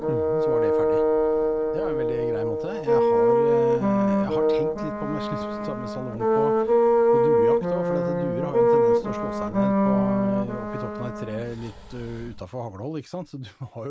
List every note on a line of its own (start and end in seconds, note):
0.00 2.84 D#3
2.84 3.79 A#3
3.79 4.27 G3
4.27 4.74 D#3
4.74 6.17 G#3
6.18 6.65 A3
6.66 7.60 A#3
7.60 8.52 F3
8.52 9.00 A#3
9.03 9.51 G#3
9.52 10.46 G3
10.46 11.42 G#3